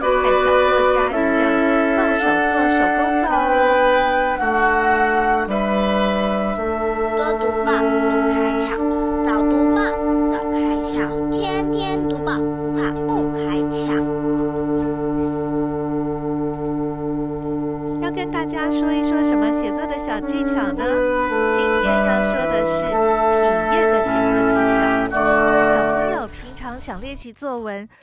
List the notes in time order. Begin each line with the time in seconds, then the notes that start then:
0.00 B3 F#4 B4 D5
1.09 C#4 E4 A4 E5
2.19 D4 F#5
3.27 B3 B4 G5
4.36 A3 F#4 F#5
5.47 G3 B4 E5
6.56 A3 A4
7.62 C#4
8.72 D4 F#5
10.92 D3
18.57 D4
20.20 C#4
20.76 B3 B4
21.29 A3
21.82 G3 E5
22.37 E3
22.91 A3 A4
24.01 A2 C#4
24.54 G4
25.10 D3 A3 F#4 D5